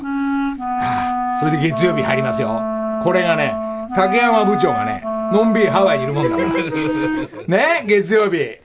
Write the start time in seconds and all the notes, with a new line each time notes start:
0.00 C#4
0.56 B3
1.67 A3
3.88 B3
5.01 A3
6.12 E4
6.67 D#4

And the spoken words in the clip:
はあ、それで月曜日入りますよ。これがね、竹山部長がね、のんびりハワイにいるもんだから。ね、月曜日。